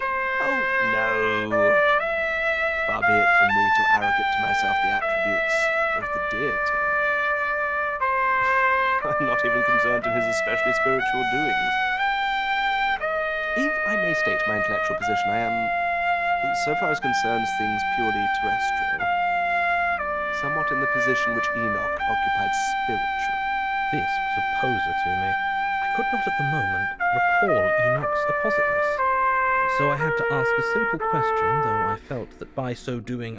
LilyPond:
\new Staff \with { instrumentName = "trumpet" } { \time 4/4 \tempo 4 = 60 c''4. d''8 e''4 f''8 a''8 | g''4 e''4 d''2 | c''4 d''4 e''4 fis''4 | g''4 dis''2 f''4~ |
f''4 g''2 f''4 | d''2 g''2~ | g''2. f''8 dis''8 | d''4 c''4 ais'4 a'4 | }